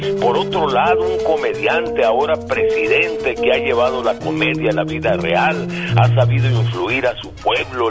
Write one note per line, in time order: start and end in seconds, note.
0.00 0.83 G3
0.83 1.67 A3
1.67 2.51 A#3
2.54 3.35 A3
3.35 4.19 A#3
4.20 5.04 D#3
5.06 5.89 F3
5.89 6.73 A#2